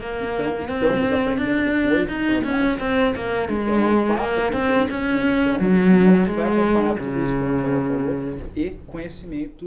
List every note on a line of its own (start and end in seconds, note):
0.00 0.68 A#3
0.68 1.37 C4
1.37 2.07 D4
2.08 2.43 D#4
2.43 2.78 C#4
2.79 3.14 C4
3.16 3.48 A#3
3.48 4.17 G#3
4.17 4.52 A#3
4.52 4.87 C4
4.90 5.59 C#4
5.59 6.26 F#3
6.26 6.96 G#3
6.99 8.38 C#3